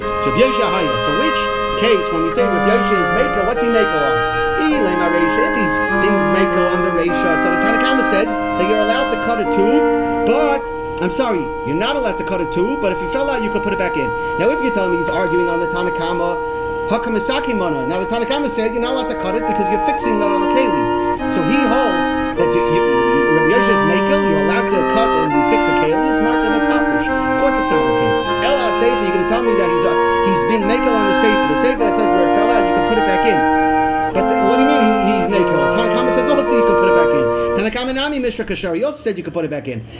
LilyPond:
<<
  \new Staff \with { instrumentName = "flute" } { \time 4/4 \tempo 4 = 51 dis''2 f''4 g''4 | c''4 d''4 dis''4 f''4~ | f''4 g''2.~ | g''1~ |
g''8 gis''8 ais''4 gis''4 ais''4~ | ais''4 a''4 g''2 | gis''4 ais''4 gis''4 f''4 | g''4 f''4 dis''4 d''4 | }
  \new Staff \with { instrumentName = "oboe" } { \time 4/4 c''2 d''4 dis''4 | gis'2 g'4 c''4 | ais'1~ | ais'1~ |
ais'2 dis''4 d''4~ | d''4 dis''8 f''8 ais'4 c''4~ | c''4 cis''4 c''4 ais'4~ | ais'4 c''4 ais'8 a'8 ais'4 | }
  \new Staff \with { instrumentName = "clarinet" } { \time 4/4 gis'2. ais'4 | dis'4 f'4 dis'2 | d'4 dis'2.~ | dis'1~ |
dis'4 f'4 dis'4 f'4 | g'4. f'8 dis'2 | f'2 dis'4 f'4 | dis'4 c'4 f'2 | }
  \new Staff \with { instrumentName = "bassoon" } { \time 4/4 gis2 g8 f8 dis4 | gis4 g8 f8 c'4 gis4 | ais4 dis2.~ | dis1 |
dis'4 d'4 c'4 ais4 | g4 c'8 d'8 dis'8 d'8 c'8 ais8 | gis4 ais4 c'4 d'4 | dis'4 a4 f4 ais4 | }
>>